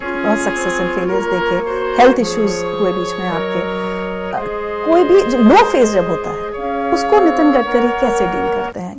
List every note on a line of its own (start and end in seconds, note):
0.00 0.54 C#4
0.00 1.65 F4
0.00 1.07 G#4
0.00 3.27 C#5
0.54 1.09 C4
1.07 2.18 A#3
1.07 1.62 A#4
1.65 2.20 F#4
1.65 2.16 C5
2.16 3.27 F3
2.16 3.28 G#4
2.16 4.34 C#5
3.27 4.36 F#3
3.27 4.37 A#4
3.27 6.55 D#5
4.35 6.54 G#3
4.35 7.64 G#4
4.35 6.52 C5
6.52 7.09 C#4
6.52 8.70 C#5
6.52 7.61 F5
7.09 7.63 C4
7.61 8.72 A#3
7.61 8.72 A#4
7.61 8.70 F#5